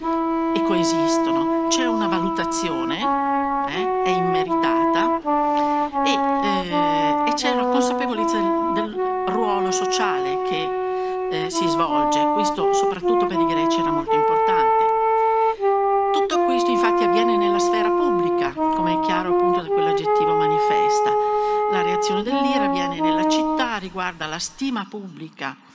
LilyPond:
\new Staff \with { instrumentName = "saxophone" } { \time 4/4 \tempo 4 = 81 e'1 | cis'4 fis'4 e'4 d'4 | cis'4 d'4 b4 e'4 | fis'2.~ fis'8 e'8 |
d'4 g'8 f'8 e'4 a'4~ | a'4 g'4 f'2~ | f'4 dis'4 f'8 g'8 gis'4~ | gis'2 cis'4 dis'4 | }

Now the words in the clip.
E coesistono, c'è una valutazione, eh, è immeritata, e, eh, e, c'è una consapevolezza del, del ruolo sociale che eh, si svolge. Questo soprattutto per i greci era molto importante. Tutto questo infatti avviene nella sfera pubblica, come è chiaro appunto da quell'aggettivo manifesta. La reazione dell'ira viene nella città, riguarda la stima pubblica